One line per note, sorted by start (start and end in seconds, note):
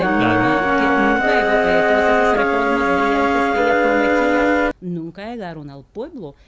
0.00 1.17 A#3
0.00 0.60 D#4
0.00 1.18 C#5
0.00 2.35 F#5
0.63 1.20 C#4
1.17 2.34 C4
1.17 4.71 G#4
1.17 2.36 D#5
2.35 3.55 C#4
2.35 3.54 C#5
2.35 4.70 F5
3.55 4.71 D4
3.55 4.71 B4